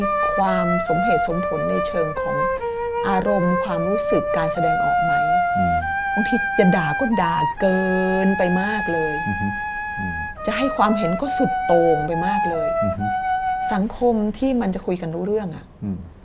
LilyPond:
\new Staff \with { instrumentName = "flute" } { \time 4/4 \tempo 4 = 139 d''4 e''4 f''4 d''4~ | d''4 c''4 ais'4. c''8~ | c''8 d''2 f''4.~ | f''4. g''2~ g''8~ |
g''8 ais''4 gis''2~ gis''8~ | gis''1 | dis''4 e''4 fis''2 | gis''4 e''4 fis''2 | }